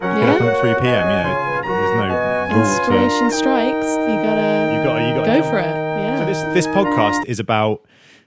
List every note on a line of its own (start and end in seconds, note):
0.00 0.20 F#3
0.00 0.41 C#4
0.00 0.19 A#4
0.00 0.83 F#5
0.19 0.39 G#3
0.19 0.40 B4
0.39 0.80 A#3
0.39 1.23 F#4
0.39 0.82 C#5
0.81 1.02 B3
0.81 1.24 D#5
0.81 1.62 G#5
1.03 1.23 C#4
1.23 1.64 C#3
1.23 1.65 F4
1.23 1.45 C#5
1.45 1.66 B4
1.62 2.07 F#3
1.62 2.48 F#4
1.62 2.06 A#4
1.62 2.03 A#5
2.06 2.48 B3
2.06 2.48 D#5
2.06 2.90 G#5
2.48 2.89 C#4
2.48 3.32 F4
2.48 2.68 C#5
2.68 2.88 B4
2.90 3.30 D4
2.90 7.23 A#4
2.90 3.31 A#5
3.30 4.12 D#4
3.30 6.82 D#4
3.30 6.62 G5
4.12 6.40 D#3
6.42 6.81 D#4
6.62 6.83 G#5
6.81 7.22 D4
6.81 7.23 F4
6.81 7.23 A#5